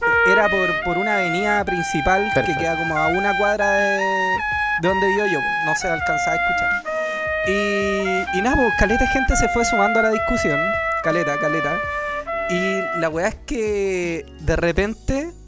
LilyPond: \new Staff \with { instrumentName = "trumpet" } { \time 4/4 \tempo 4 = 147 ais'4 dis''4 f''2 | g''2.~ g''16 f''8 g''16~ | g''8. gis''4 ais''4 gis''4 ais''16~ | ais''8. gis''4. fis''8 f''4~ f''16~ |
f''8. dis''2. f''16~ | f''16 g''8 gis''4 g''4 f''4~ f''16~ | f''8. e''2~ e''16 d''4~ | d''2 e''2 | }